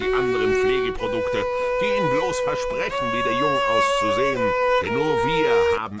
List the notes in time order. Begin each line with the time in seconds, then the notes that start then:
0.00 F#4
0.99 B4
2.89 C#5
4.35 B4
4.85 A#4